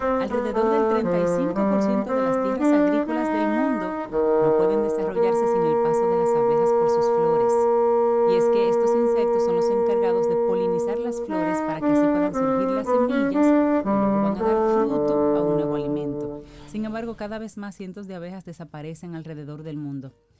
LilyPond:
\new Staff \with { instrumentName = "bassoon" } { \time 4/4 \tempo 4 = 117 c'8 b8 a4 f4 g4 | c'4 d'4 dis'2 | dis2 ais2~ | ais1~ |
ais1~ | ais2 dis'4 d'4 | c'4 b8 cis'8 d'4 g4 | a4 d2. | }